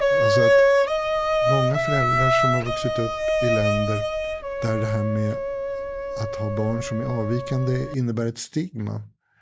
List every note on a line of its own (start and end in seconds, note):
0.00 0.87 C#5
0.87 1.73 D#5
1.73 2.61 E5
2.65 4.42 D#5
4.42 7.94 C#5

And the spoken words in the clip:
alltså att många föräldrar som har vuxit upp i länder där det här med att ha barn som är avvikande innebär ett stigma.